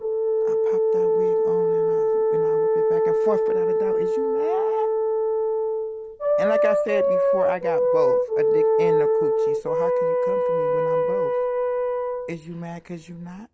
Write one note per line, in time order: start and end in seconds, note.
0.00 6.19 A4
6.19 6.87 D5
6.87 7.56 C#5
7.61 8.28 B4
8.28 9.64 A4
9.64 12.40 B4